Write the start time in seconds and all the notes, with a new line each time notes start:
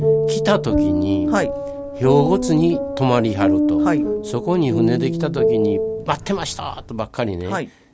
0.00 A3
0.69 D4
1.35 C#4
2.03 B3
2.70 C#4
3.36 D4
4.03 G#3
4.68 E3
5.36 A3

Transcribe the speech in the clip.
来た時に、はい、兵庫津に泊まりはると、はい、そこに船で来た時に、待ってましたとばっかりね、はい、